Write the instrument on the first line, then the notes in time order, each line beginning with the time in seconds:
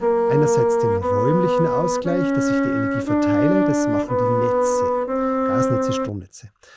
bassoon
0.00 A#3
1.00 B3
2.03 C#4
3.05 D4
4.07 B3
5.06 C4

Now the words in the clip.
Einerseits den räumlichen Ausgleich, dass ich die Energie verteile, das machen die Netze. Gasnetze, Stromnetze.